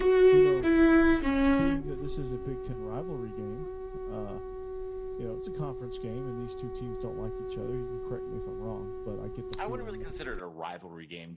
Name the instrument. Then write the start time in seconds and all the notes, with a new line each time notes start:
viola
0.00 F#4
0.63 E4
1.22 C#4
1.79 F#4